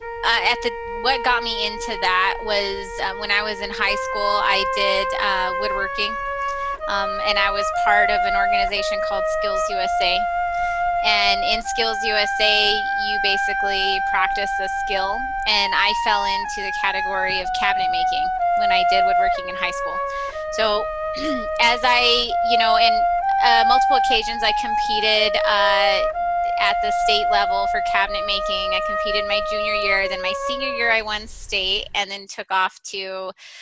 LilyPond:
\new Staff \with { instrumentName = "flute" } { \time 4/4 \tempo 4 = 62 ais'1 | c''2 cis''4 dis''4 | f''4 dis''4 f''2 | g''1 |
ais''4 gis''4 fis''4 f''4 | cis''4 dis''2 f''4 | g''4 gis''4 dis''4 f''4~ | f''4 dis''2 cis''4 | }